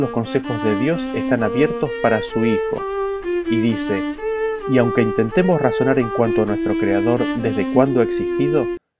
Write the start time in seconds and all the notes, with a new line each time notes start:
0.00 A#3
0.24 C4
0.43 D4
0.92 C4
1.38 A#3
1.85 A#4
2.30 A4
2.76 G4
3.23 F4
3.45 E4
3.70 D4
4.17 A4
4.60 G4
5.31 A4
5.42 A#4
5.52 A4
6.00 G4
6.23 F4
6.47 E4
7.16 D4
7.38 C4
7.86 F4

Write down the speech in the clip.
los consejos de Dios están abiertos para su Hijo. Y dice, y aunque intentemos razonar en cuanto a nuestro Creador desde cuándo ha existido,